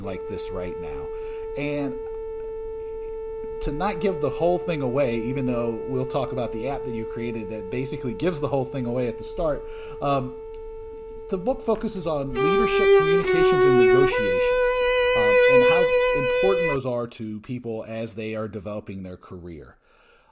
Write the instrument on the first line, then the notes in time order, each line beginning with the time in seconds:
violin
0.03 A4
12.35 G4
13.24 F#4
14.11 B4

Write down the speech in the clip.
like this right now. And to not give the whole thing away, even though we'll talk about the app that you created that basically gives the whole thing away at the start, um, the book focuses on leadership, communications, and negotiations, um, and how important those are to people as they are developing their career